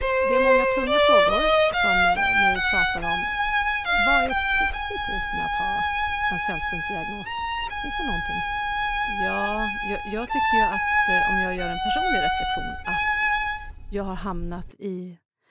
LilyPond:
\new Staff \with { instrumentName = "violin" } { \time 4/4 \tempo 4 = 140 c''2 d''4 dis''4 | f''4 g''4 fis''4 gis''4~ | gis''4 f''4 g''4 gis''4~ | gis''1~ |
gis''4 ais''4 gis''2~ | gis''1 | a''4 gis''2 fis''4~ | fis''2 gis''2 | }